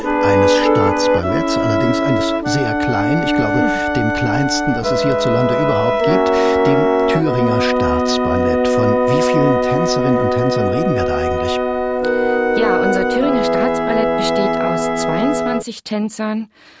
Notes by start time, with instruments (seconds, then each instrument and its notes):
0.00 bassoon B3, saxophone D4, flute G#4, clarinet B4
0.63 clarinet A4
0.90 clarinet B4
1.22 bassoon C#4, saxophone E4, flute A4, clarinet E5
2.41 bassoon D4, saxophone D4, clarinet F#5
4.80 bassoon G#3, flute B4, clarinet E5
5.98 bassoon A#3, saxophone C#4, flute F#4
7.21 bassoon B3, saxophone B3, clarinet D#5
12.01 bassoon D#3, clarinet F#5
13.20 bassoon E3, flute G#4, clarinet E5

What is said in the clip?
eines Staatsballetts, allerdings eines sehr kleinen, ich glaube hm. dem kleinsten, das es hierzulande überhaupt gibt, dem Thüringer Staatsballett. Von wie vielen Tänzerinnen und Tänzern reden wir da eigentlich? Ja, unser Thüringer Staatsballett besteht aus 22 Tänzern.